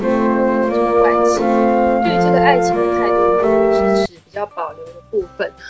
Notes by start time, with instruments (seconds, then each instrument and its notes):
0.00 double bass A3, horn C4 F4, flute C5
0.68 double bass A#3, horn A#3, flute D5
1.36 double bass A3, horn C4, flute F5
2.05 double bass F3, horn F4 A4
2.71 double bass A#3, horn A#4, flute D5
3.39 double bass A3, horn G4, flute E5
3.75 double bass G3